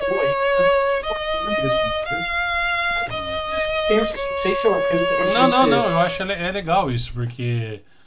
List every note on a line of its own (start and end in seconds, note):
0.00 1.03 C#5
1.03 2.05 D#5
2.05 3.08 F5
3.09 4.13 D#5
4.15 6.22 C#5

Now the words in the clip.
boa aí que faz som bacana mesmo, entendeu? É. Penso assim, não sei se eu respondi. Não, não, não, eu acho é legal isso, porque